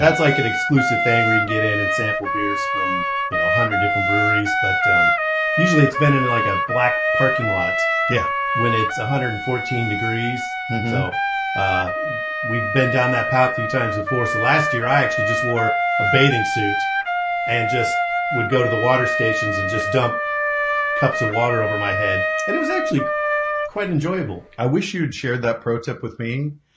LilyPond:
\new Staff \with { instrumentName = "trumpet" } { \time 4/4 \tempo 4 = 81 fis''4 f''4 dis''4 cis''4~ | cis''8 dis''8 f''4 fis''8 f''8 dis''4 | cis''4 dis''4 e''4 cis''4 | fis''2. g''4 |
dis''2. d''4 | dis''4 f''4 g''4 f''4~ | f''4 dis''2 d''4~ | d''8 dis''16 f''16 dis''2 d''4 | }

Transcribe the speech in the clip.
that's like an exclusive thing where you can get in and sample beers from you know a hundred different breweries. But um, usually it's been in like a black parking lot. Yeah. When it's 114 degrees, Mhm. so uh, we've been down that path a few times before. So last year I actually just wore a bathing suit and just would go to the water stations and just dump cups of water over my head, and it was actually quite enjoyable. I wish you'd shared that pro tip with me